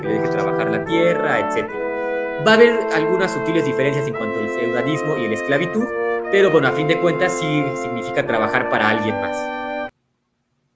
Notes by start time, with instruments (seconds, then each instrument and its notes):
0.00 tuba E3, trombone B3, horn E4, trumpet G4
0.84 tuba F#3, trombone A3, horn D4, trumpet A4
1.67 tuba G#3, trombone B3, horn E4, trumpet B4
2.50 trombone A3, tuba A3, trumpet C5
4.13 trombone C4, horn F4, trumpet E5
4.94 trumpet D#5
5.77 tuba A#3, trombone A#3, trumpet D5
6.23 trumpet D#5
6.59 tuba A3, trombone C4, trumpet F5
8.24 tuba A#3, trombone D4, trumpet D5
9.07 tuba B3, horn D5, trumpet G5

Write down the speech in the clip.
que le deje trabajar la tierra, etc. Va a haber algunas sutiles diferencias en cuanto al feudalismo y la esclavitud, pero bueno, a fin de cuentas sí significa trabajar para alguien más.